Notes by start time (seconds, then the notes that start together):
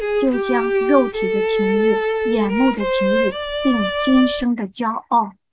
0.00 G#4
0.32 G4
1.13 A4
2.48 A#4
2.78 C5
3.31 D5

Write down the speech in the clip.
就像肉体的情欲、眼目的情欲。并今生的骄傲，